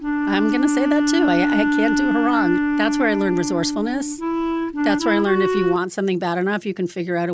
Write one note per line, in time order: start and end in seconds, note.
0.00 4.18 D4
4.18 4.71 E4
4.73 4.99 D4
4.99 5.24 E4
5.24 5.76 F#4